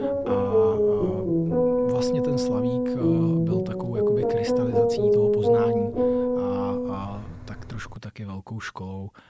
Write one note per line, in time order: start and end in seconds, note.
0.00 0.25 C#4
0.27 0.50 B3
0.50 0.73 A3
0.73 0.98 G#3
1.00 1.25 F#3
1.25 1.50 E3
1.51 2.99 B3
2.99 3.49 E3
3.49 3.94 F#3
3.94 4.19 G#3
4.21 4.46 A#3
4.46 4.71 B3
4.72 4.96 A#3
4.96 5.43 G#3
5.43 5.93 A#3
5.96 6.95 B3